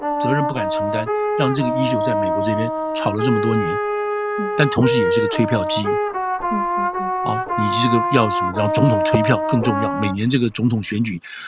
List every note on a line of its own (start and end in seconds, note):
0.00 0.54 D4
0.56 1.06 D#4
1.06 1.58 G#4
1.58 3.18 D#4
3.18 4.78 G#4
4.81 5.32 A#4
5.32 5.84 D#4
5.84 6.11 G#4
6.13 6.40 F#4
6.41 6.94 F4
6.94 7.47 F#4
7.49 8.54 F4
8.54 9.61 D#4
9.63 10.17 C#4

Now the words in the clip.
责任不敢承担，让这个 issue 在美国这边吵了这么多年，但同时也是个催票机。嗯嗯嗯，哦，你这个要什么？让总统催票更重要。每年这个总统选举，